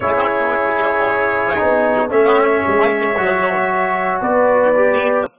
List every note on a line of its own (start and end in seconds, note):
0.00 1.56 C#4
0.00 1.56 E4
0.00 2.10 G#4
0.00 2.09 C#5
1.56 2.10 B3
1.56 2.09 D#4
2.09 2.62 A3
2.09 3.14 C#4
2.09 4.20 C#5
2.09 4.21 E5
2.66 3.17 G#3
3.16 4.21 F#3
3.16 4.74 F#4
4.21 5.26 B3
4.21 5.26 B4
4.21 5.26 D5
4.74 5.26 G4